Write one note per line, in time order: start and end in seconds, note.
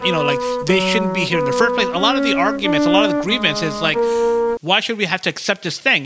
0.00 0.64 B3
0.67 1.29 F#3
1.29 1.93 B3
1.93 2.58 C#4
2.62 3.26 D4
3.26 3.91 G#3
3.92 4.57 A#3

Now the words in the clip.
You know, like they shouldn't be here in the first place. A lot of the arguments, a lot of the grievances, is like. Why should we have to accept this thing?